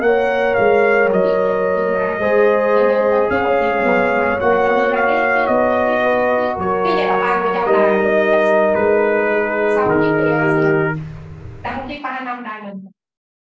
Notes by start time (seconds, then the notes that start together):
0.00 A#3 A#4 C#5 F#5
0.54 G#3 F5
1.11 F#3 D#5
2.18 G#3 G#4 C5
3.29 C#4 C#5 F5
3.83 B3
4.40 A#3 F#4 F#5
4.95 F5
5.46 B3 D#5
6.02 B4
6.55 F#3 A#4 C#5
7.64 G3 D#4 D#5
8.74 G#3 B4
9.31 G#4
9.85 D#3 A#4
10.39 G4